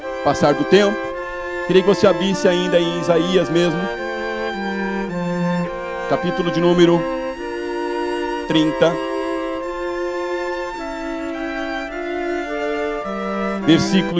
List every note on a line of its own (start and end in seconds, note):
0.00 1.14 E4
0.00 1.14 G4
0.00 2.27 C5
0.00 1.13 G5
1.14 1.70 F4
1.14 6.23 F4
1.14 3.40 A5
1.71 2.27 E4
2.29 2.81 D4
2.29 3.96 D5
2.81 3.38 C4
3.40 3.98 A#3
3.40 5.09 G5
3.96 4.54 A3
3.96 4.52 C5
4.54 5.08 G3
4.54 5.11 A#4
5.08 5.64 F3
5.08 7.37 C5
5.08 5.66 A5
5.67 6.22 A#3
5.67 6.80 G5
6.22 7.36 C4
6.22 7.36 E4
6.81 9.62 A#5
7.36 8.48 D4
7.36 8.50 F4
7.36 8.47 A#4
8.47 9.61 E4
8.47 9.63 G4
8.47 10.73 C5
9.61 10.74 F4
9.61 10.76 F4
9.61 11.32 A5
10.76 11.87 C#4
10.76 11.89 E4
10.76 12.46 E5
11.33 11.90 G5
11.87 13.00 D4
11.87 12.46 F4
11.87 13.04 F5
12.46 13.02 A4
12.46 13.59 D5
13.02 14.13 G3
13.02 13.59 A#4
13.02 13.61 E5
13.59 14.13 E4
13.59 13.87 C#5
13.59 13.88 F5
13.88 14.13 B4
13.88 14.13 G5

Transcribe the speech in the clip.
passar do tempo, queria que você abrisse ainda em Isaías mesmo, capítulo de número 30, versículo